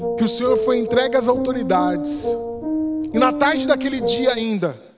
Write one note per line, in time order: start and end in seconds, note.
0.00 0.44 A#3
0.45 0.87 A3
0.87 1.31 A#3
1.34 1.74 C4
1.74 2.19 D4
2.23 2.61 A#3
2.61 3.06 D#4
3.13 3.52 D4
3.52 3.96 C4
4.00 4.43 A#3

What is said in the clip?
que o Senhor foi entregue às autoridades, e na tarde daquele dia ainda,